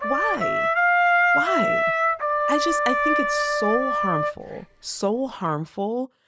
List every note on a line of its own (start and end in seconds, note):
0.00 0.36 D5
0.40 0.75 E5
0.75 1.45 F5
1.45 2.18 E5
2.19 4.36 D5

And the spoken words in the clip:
Why? Why? I just I think it's so harmful, so harmful